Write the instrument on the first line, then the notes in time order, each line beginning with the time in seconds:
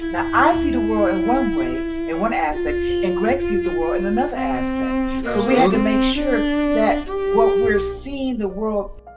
viola
0.00 E4
2.53 F4
4.34 C4
5.24 A#3
5.71 C4
6.15 D4
7.06 G4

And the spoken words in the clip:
Now I see the world in one way, in one aspect, and Greg sees the world in another aspect. Absolutely. So we had to make sure that what we're seeing the world